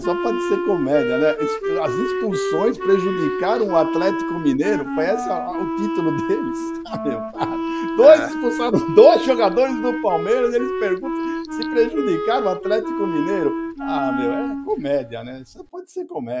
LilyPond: \new Staff \with { instrumentName = "clarinet" } { \time 4/4 \tempo 4 = 131 f'2 ais'4 a'8 g'8 | fis'4 g'4 fis'2 | e'2 d'8 cis'8 b4 | e'2. a4 |
e'2 dis'4 e'4~ | e'4 dis'4 gis'4 fis'4 | e'4 dis'4 gis'4. fis'8 | e'2 cis'2 | }